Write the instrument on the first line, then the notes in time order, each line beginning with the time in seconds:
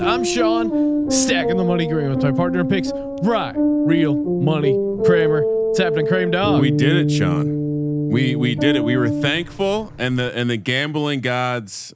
tuba
0.00 F4
0.36 E4
0.69 D4
1.07 C4
1.41 A#3
2.13 C4
2.84 C#4
3.54 D4
4.24 F3
4.62 G3
4.98 A3
6.43 D3
8.57 D4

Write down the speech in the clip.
I'm Sean, stacking the money green with my partner in picks, right? Real money, Kramer. It's happening, Kramer Dog? We did it, Sean. We we did it. We were thankful, and the and the gambling gods.